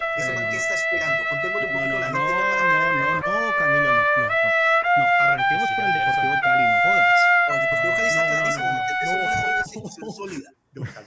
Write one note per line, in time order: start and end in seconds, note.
0.00 2.13 E5
2.13 3.20 C5
3.21 4.29 D5
4.29 4.82 E5
4.83 5.36 F5
5.37 6.42 G5
6.42 7.49 F5
7.50 8.57 E5
8.57 9.64 F#5